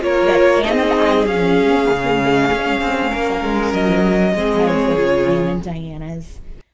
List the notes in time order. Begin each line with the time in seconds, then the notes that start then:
0.00 A#3 F4 A#4 C#5
0.63 C4 D#4 G#4 D#5
1.26 C#4 F5
1.88 C#3
2.51 C#4
2.80 C4
3.09 A#3 A#4
3.44 G#3
3.72 F#3 D#5
4.34 G#3 C4 G#4
4.66 C#5
4.96 C#3 F4